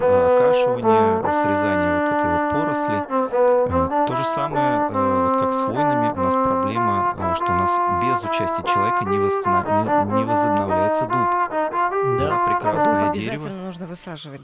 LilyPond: \new Staff \with { instrumentName = "trombone" } { \time 4/4 \tempo 4 = 146 b2 a4 d'4~ | d'2.~ d'8 c'8 | b4 c'8 d'8 e'4 d'4 | c'2 d'4 c'4~ |
c'8 f'4 e'8 f'2 | e'4 f'4 g'4 f'8 dis'8 | d'8 c'8 d'4 dis'4 f'4 | dis'8 f'8 g'4 f'8. dis'16 d'4 | }